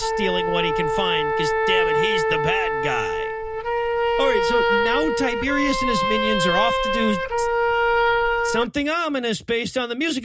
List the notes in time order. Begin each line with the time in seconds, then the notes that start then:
0.00 A4
3.63 A#4
5.46 C5
7.29 A#4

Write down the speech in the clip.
Stealing what he can find because, damn it, he's the bad guy. All right, so now Tiberius and his minions are off to do something ominous based on the music.